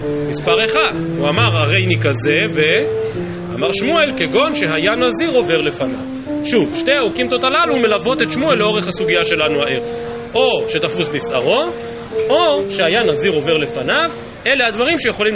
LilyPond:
\new Staff \with { instrumentName = "tuba" } { \time 4/4 \tempo 4 = 134 d4 a4 e4 a,4~ | a,4 e4 a4 f4 | g4 c'4 d'4 e'4 | f'4 c'4 d'4 e'4 |
f'4 ais4 dis4 f4 | a4 ais2 a4~ | a4 ais2 a4 | g4 a4 ais2 | }